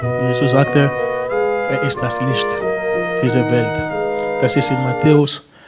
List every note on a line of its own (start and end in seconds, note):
0.00 0.65 B2
0.00 0.63 B3
0.00 0.66 F#4
0.00 1.29 D#5
0.63 0.96 B3
0.63 1.29 F#4
0.63 1.95 B4
0.96 1.29 A#3
1.29 1.95 G#3
1.29 1.93 G#4
1.29 1.94 F5
1.93 2.27 A#3
1.93 2.59 F4
1.93 3.90 A#4
1.93 2.61 D5
2.27 2.60 G#3
2.60 2.93 F#3
2.60 3.26 A#3
2.60 3.26 D#5
2.94 3.23 F3
3.23 3.88 D#3
3.23 4.54 D#4
3.23 3.90 F#5
3.90 4.55 G#3
3.90 4.56 B4
3.90 5.20 F5
4.54 5.20 A#3
4.54 5.19 D4
4.54 4.88 A#4
4.89 5.20 G#4